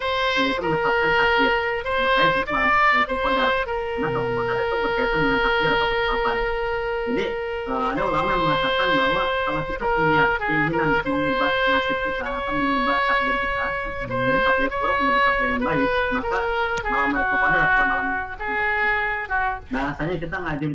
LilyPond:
\new Staff \with { instrumentName = "oboe" } { \time 4/4 \tempo 4 = 98 c''4 ais'2 c''4 | d''4 c''4 ais'2~ | ais'1~ | ais'4 c''2. |
ais'4 gis'8 ais'8 c''2 | cis''2. c''4 | cis''4. b'4 ais'4 gis'8 | fis'2 gis'4. fis'8 | }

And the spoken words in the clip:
yaitu menetapkan takdir. Ya, makanya disebut malam Lailatul Qadar. Karena hmm. Qadar itu berkaitan dengan takdir atau ketetapan. Jadi uh, ada ulama yang mengatakan bahwa kalau kita punya keinginan untuk mengubah nasib kita atau mengubah takdir kita hmm. dari takdir buruk menjadi takdir yang baik, maka malam itu Qadar adalah malam ya. Bahasanya kita ngajin